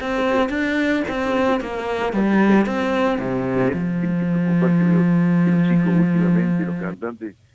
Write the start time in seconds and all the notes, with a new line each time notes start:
0.00 C4
0.49 D4
1.08 C4
1.60 A#3
2.12 G3
2.66 C4
3.18 C3
3.73 F3